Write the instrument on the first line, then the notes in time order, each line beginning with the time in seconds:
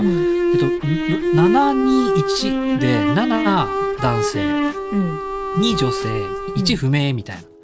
viola
0.00 F4
0.82 D#4
1.21 F4
1.60 G4
2.39 C4
2.78 D4
3.17 D#4
3.56 G4
3.98 G#4
4.34 D4
4.72 G4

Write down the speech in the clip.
うん。えっと、ん 721で、7男性、うん。2女性、1不明みたいな